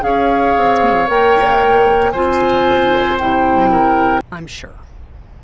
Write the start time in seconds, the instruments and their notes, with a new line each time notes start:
0.00 bassoon C#4, clarinet G#4, oboe C#5, flute F5
0.56 bassoon C4
1.06 bassoon A#3, clarinet A#4, flute G5
2.11 bassoon C4, clarinet F4, oboe C5, flute G#5
3.18 bassoon C3, clarinet E4, flute G5
3.71 oboe A#4